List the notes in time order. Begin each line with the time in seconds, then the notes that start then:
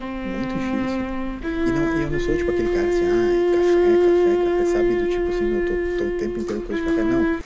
0.00 C4
1.42 E4
2.10 F4
6.71 E4